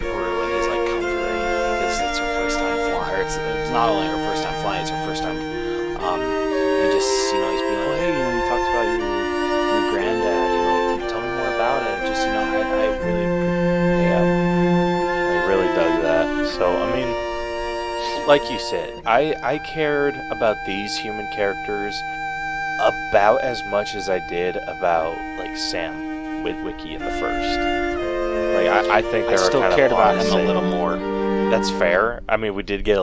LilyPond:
<<
  \new Staff \with { instrumentName = "violin" } { \time 4/4 \tempo 4 = 60 cis''4 f''2 g''4~ | g''2 ais''2 | a''4 ais''4 a''4 g''4~ | g''4 a''2.~ |
a''4 ais''2 g''4~ | g''1~ | g''2. f''4 | dis''4 d''2 ais'4 | }
  \new Staff \with { instrumentName = "violin" } { \time 4/4 ais'4 c''4 ais'2~ | ais'2 dis''8 cis''8 c''4~ | c''4 d''4 a'4 d''4 | c''1 |
d''2. ais'4~ | ais'1~ | ais'1 | c''4 ais'4 a'4 g'4 | }
  \new Staff \with { instrumentName = "viola" } { \time 4/4 f'2 d'4 dis'4~ | dis'4. f'8 g'2 | f'1 | e'4 f'2.~ |
f'2. dis'4~ | dis'1~ | dis'2. f'4~ | f'2 d'2 | }
  \new Staff \with { instrumentName = "cello" } { \time 4/4 ais4 a4 ais4 dis4~ | dis2 dis'4 e'4 | f'4 d'4 c'4 ais4 | c'4 f2 f'8 e'8 |
d'8 c'8 ais2 dis4~ | dis1~ | dis4 dis'2 d'4 | a4 ais4 fis4 g4 | }
>>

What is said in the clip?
Peru, and he's like comforting because it's her first time flying, or it's it's not only her first time flying, it's her first time, um, and just you know he's being like, oh hey, you know you talked about your your granddad, you know like t- tell me more about it. Just you know I I really pre- yeah, like really dug that. So I mean, like you said, I I cared about these human characters about as much as I did about like Sam Witwicky in the first. Like I, I think I still cared of about him a little more. That's fair. I mean, we did get a